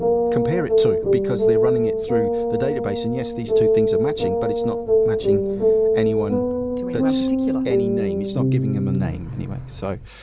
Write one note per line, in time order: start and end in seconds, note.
0.00 0.68 A#3
0.68 1.03 A3
1.04 1.38 G3
1.38 2.08 A3
2.08 3.47 A#3
3.48 4.17 A3
4.19 4.86 A#3
4.86 5.21 A3
5.23 5.58 G3
5.59 6.29 A3
6.29 6.98 B3
6.98 7.67 C4
7.67 8.36 G3
8.36 9.06 C3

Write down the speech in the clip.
compare it to because they're running it through the database. And yes, these two things are matching, but it's not matching anyone To anyone particular. any name. It's not giving them a name anyway. So,